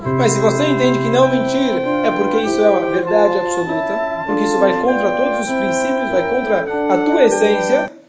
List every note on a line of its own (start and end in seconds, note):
0.00 1.23 C3
0.00 1.82 E4
0.00 1.23 G4
0.00 1.21 C5
1.21 1.83 C4
1.21 2.12 C5
1.21 3.03 G5
1.83 2.44 D4
1.83 2.43 F4
2.12 2.42 B4
2.43 3.05 E4
2.43 3.03 G4
2.43 3.65 C5
3.03 3.64 F4
3.03 3.66 F4
3.03 4.86 A5
3.66 4.25 C#4
3.66 4.27 E4
3.66 4.25 E5
4.25 4.56 D4
4.25 5.46 F4
4.25 4.85 A4
4.56 4.86 C4
4.86 5.47 B3
4.86 5.47 D5
4.86 6.66 G5
5.46 6.08 C4
5.46 6.67 E4
5.46 6.07 C5
6.07 6.70 C#4
6.07 6.37 A#4
6.41 7.27 A4
6.66 7.88 D4
6.66 7.26 D4
6.66 7.27 F#5
7.26 7.86 G3
7.26 7.88 B4
7.26 7.88 G5